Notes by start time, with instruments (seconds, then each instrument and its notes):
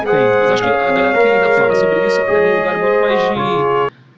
0.00 tuba G#3, trombone G#4, horn C5, trumpet F#5
0.60 tuba C#4, horn C#5, trumpet F5
0.87 tuba C4
1.13 tuba A#3, trombone A#4
1.42 tuba G#3
1.69 tuba F#3, trumpet D#5
2.27 tuba G#3, trombone G#4
2.80 horn C5
3.08 trombone F#4
3.35 tuba C#3, trombone F4, horn G#4, trumpet C#5